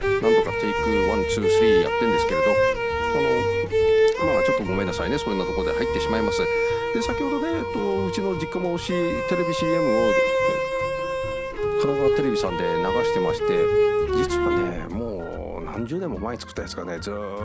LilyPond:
\new Staff \with { instrumentName = "violin" } { \time 4/4 \tempo 4 = 130 g'8 a'8 ais'2 a'4 | ais'4 c''4 ais'2 | a'4 c''4 ais'2~ | ais'1~ |
ais'2.~ ais'16 c''8.~ | c''1~ | c''4 gis'2 ais'4~ | ais'4 gis'4. fis'8 f'4 | }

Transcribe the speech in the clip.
なんとかテイクワンツースリーやってんですけれどあのまあちょっとごめんなさいねそういうようなところで入ってしまいます。で先ほどね、えっと、うちの実家も推しテレビ CM を、ね、神奈川テレビさんで流してまして実はねもう何十年も前に作ったやつがねずっ